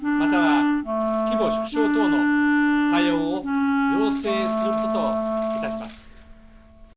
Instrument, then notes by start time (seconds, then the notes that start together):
clarinet
0.00 D4
0.83 A3
1.72 D4
3.41 C#4
4.22 A3